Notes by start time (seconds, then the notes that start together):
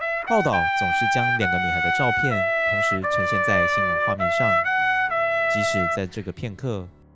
0.00 E5
0.26 F#5
0.51 G5
1.40 F#5
2.30 E5
3.02 D5
4.19 E5
4.64 F#5
5.10 E5